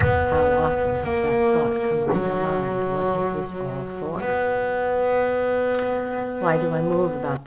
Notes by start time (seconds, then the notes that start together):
0.00 B3
1.03 A#3
2.12 F#3
4.20 B3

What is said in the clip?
How often has that thought come to your mind? What is this all for? Why do I move about